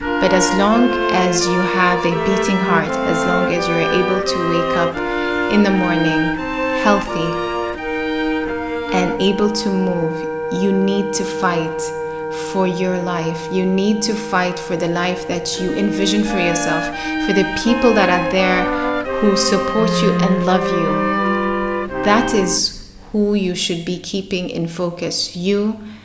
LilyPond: <<
  \new Staff \with { instrumentName = "oboe" } { \time 4/4 \tempo 4 = 85 ais'4 c''4 d''4 e''4 | f''4 g''4 dis''4 f''4 | g''4 a''4 ais''4 g''4 | f''4 g''2.~ |
g''1~ | g''2. gis''4 | g''4 gis''4 g''8 f''8 dis''4~ | dis''4 d''2 c''4 | }
  \new Staff \with { instrumentName = "saxophone" } { \time 4/4 f'2 ais'2 | c''4 d''4 c''4 ais'4~ | ais'4 c''4 d''4 ais'4~ | ais'1~ |
ais'1~ | ais'1~ | ais'4 c''4 d''4 c''4~ | c''2 b'4 g'4 | }
  \new Staff \with { instrumentName = "clarinet" } { \time 4/4 d'4 f'2 g'4 | c'4 g'2 f'4 | dis'2 f'4 dis'4~ | dis'8 d'8 dis'2.~ |
dis'1~ | dis'2. ais4 | dis'2 d'4 g'4 | gis'4 g'8 dis'8 f'4 dis'4 | }
  \new Staff \with { instrumentName = "cello" } { \time 4/4 ais4 a4 ais4 a8 g8 | a4 b4 c'4 d'4 | dis'4 c'4 ais4 dis'4 | ais4 dis2.~ |
dis1~ | dis2 dis'4 d'4 | dis'4 c'4 b4 c'4 | f4 g2 c4 | }
>>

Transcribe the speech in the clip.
But as long as you have a beating heart, as long as you are able to wake up in the morning healthy and able to move, you need to fight for your life. You need to fight for the life that you envision for yourself, for the people that are there who support you and love you. That is who you should be keeping in focus, you